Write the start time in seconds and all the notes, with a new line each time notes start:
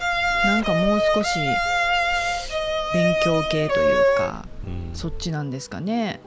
0.00 F5
0.63 D#5
1.23 F5
2.49 D#5
3.68 C#5